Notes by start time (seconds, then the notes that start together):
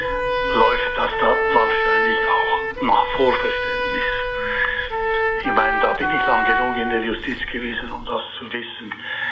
0.00 B4
1.10 A4
2.76 B4
4.90 A4
5.43 G4
6.00 F#4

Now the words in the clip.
läuft das da wahrscheinlich auch nach Vorverständnis. Ich meine, da bin ich lang genug in der Justiz gewesen, um das zu wissen.